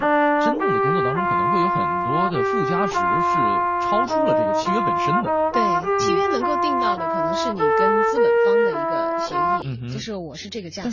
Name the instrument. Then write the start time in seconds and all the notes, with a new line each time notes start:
trombone
0.00 D4
0.60 G4
1.16 F4
2.33 G4
2.93 F4
4.08 D#4
4.65 F4
5.24 D#4
5.53 F4
5.83 G4
6.41 F4
6.97 E4
7.58 A4
8.15 A#4
8.72 E4
9.31 F4